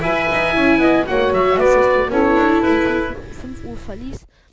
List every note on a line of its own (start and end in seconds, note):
0.00 0.27 E4
0.00 0.52 B4
0.00 0.78 E5
0.00 1.06 G#5
0.31 0.56 D#4
0.52 0.77 C#4
0.52 1.04 E4
0.77 1.03 B3
0.77 1.05 D#5
1.06 1.32 A#3
1.06 2.10 F#4
1.06 1.57 C#5
1.06 1.32 F#5
1.32 1.57 F#3
1.32 1.59 E5
1.57 2.09 B3
1.57 2.09 B4
1.57 2.11 D5
2.09 2.35 C#4
2.09 3.17 E4
2.09 3.13 A4
2.09 2.62 C#5
2.35 2.61 D4
2.62 3.15 E4
2.62 3.14 B4